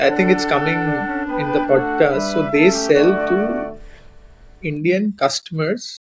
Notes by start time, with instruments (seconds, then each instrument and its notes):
0.00 bassoon D3, clarinet D4, oboe A4, flute F#5
0.85 bassoon D4
1.07 bassoon C#4
1.26 bassoon B3, oboe B4, flute G5
1.66 bassoon A3, oboe F#4, flute F#5
2.10 bassoon G3, oboe B4, flute E5
2.52 bassoon A3, clarinet C#4, oboe A4
2.73 oboe G4
2.93 bassoon D3, clarinet A3, oboe F#4, flute D5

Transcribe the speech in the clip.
I think it's coming in the podcast. So they sell to Indian customers